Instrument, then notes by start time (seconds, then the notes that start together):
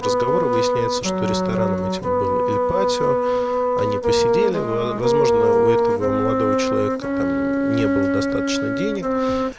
bassoon
0.00 B3
1.03 F#3
2.01 B3
4.01 A#3
4.51 G#3
5.00 A#3
5.99 C4
7.00 C#4
9.00 C4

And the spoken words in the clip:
разговора выясняется, что рестораном этим был Иль Патио. Они посидели. Возможно, у этого молодого человека там не было достаточно денег.